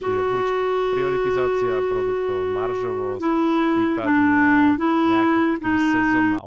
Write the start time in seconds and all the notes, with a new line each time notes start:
0.01 F#4
3.19 E4
4.03 D4
4.77 E4
5.60 D#4